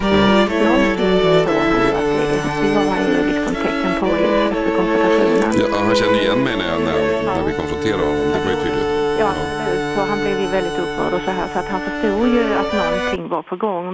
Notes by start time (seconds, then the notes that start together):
0.00 G3 G4 A#4 D5
0.28 F4
0.47 A3 E4 A4 C#5
0.76 G3
0.95 F#3 F#4 D5
1.22 E3
1.47 D3 E4 E5
1.71 C#3
1.94 D3 D4 F#5
2.94 D4
3.53 C#4 E4 E5
4.04 G#3 B4 D5
4.51 A3 A4 C#5
5.48 G#3 B4
6.45 A3 A4 C#5
7.43 D3 D4 F#5
11.69 D4
12.19 C#4 A4 D5
12.68 B3 B4 G5
12.91 F#5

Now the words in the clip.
Ja. Någonting förstår han ju att det är. Det gav han ju liksom tecken på i, efter konfrontationen. Ja, han kände igen mig när, jag, när, när vi konfronterade honom. Det Ja, var ju tydligt. ju. Ja, absolut. Och han blev ju väldigt upprörd och så här. Så att han förstod ju att någonting var på gång.